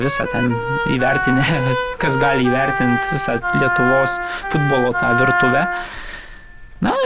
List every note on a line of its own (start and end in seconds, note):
0.00 0.24 C#5
0.24 0.48 B4
0.49 0.97 A#4
0.97 1.46 F#4
1.46 1.96 B4
1.98 2.43 A#4
2.43 3.40 G4
3.40 4.39 F4
4.41 4.90 G4
4.92 5.90 F4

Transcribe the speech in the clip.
visą ten įvertinę, kas gali įvertinti visą Lietuvos futbolo tą virtuvę, Na,